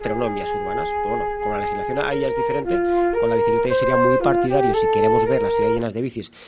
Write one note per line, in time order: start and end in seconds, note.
0.00 2.10 G#4
2.10 2.63 A#4
2.63 3.13 F4
3.13 3.66 A#4
3.69 4.20 C5
4.20 4.46 F4
4.49 4.73 G4
4.73 5.26 A4
5.26 5.79 A#4